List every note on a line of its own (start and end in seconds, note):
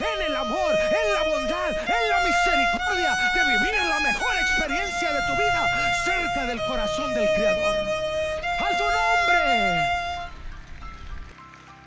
0.00 1.85 D#5
1.85 2.78 F5
2.78 3.72 F#5
3.72 4.18 G#5
4.18 4.65 F#5
4.68 6.56 F5
6.57 8.42 D#5
8.42 10.29 F5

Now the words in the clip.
en el amor, en la bondad, en la misericordia de vivir la mejor experiencia de tu vida cerca del corazón del Creador. A su nombre.